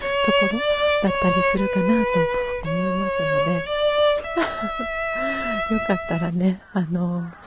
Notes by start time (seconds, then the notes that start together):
0.01 C#5
0.52 D5
1.06 C#5
1.56 B4
2.64 C#5
3.66 D5
4.23 E5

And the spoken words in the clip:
ところだったりするかなと思いますので。よかったらねあの